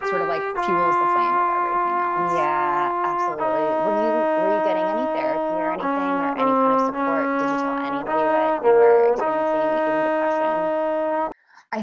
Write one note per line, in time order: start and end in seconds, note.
0.01 0.55 G4
0.55 3.38 F4
3.38 5.79 D#4
5.81 6.36 C#4
6.36 6.92 C4
6.92 8.06 C#4
8.06 8.62 D#4
8.62 9.18 A#3
9.19 11.31 D#4